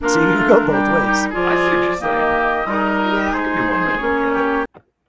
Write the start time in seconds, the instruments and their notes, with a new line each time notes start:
0.01 bassoon A#3, clarinet D4, oboe F4, flute A#4
0.33 bassoon A3
0.66 bassoon G3, oboe G4
1.01 clarinet D#4
1.29 bassoon F3, clarinet F4, oboe G#4, flute D5
1.98 bassoon D#3, clarinet A#3, oboe G4, flute D#5
2.65 bassoon G3, clarinet D#4, oboe A#4
3.32 bassoon G#3, oboe G#4, flute C5
3.97 bassoon A#3, clarinet C#4, flute C#5
4.32 oboe G4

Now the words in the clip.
So you could go both ways. I see what you're saying. Uh, yeah, that could be one way to look at it.